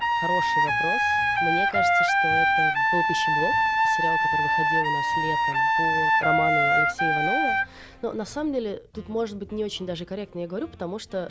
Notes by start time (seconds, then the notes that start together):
0.00 A#5
0.67 G#5
1.36 G5
1.73 F5
2.08 G5
2.75 A5
4.83 A#5
5.53 A5
6.22 F5
6.97 G5